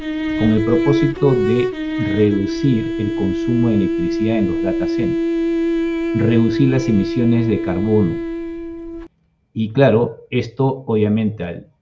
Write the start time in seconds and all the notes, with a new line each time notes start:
0.00 D#4
0.56 E4
1.16 F#4
1.72 D#4
2.30 E4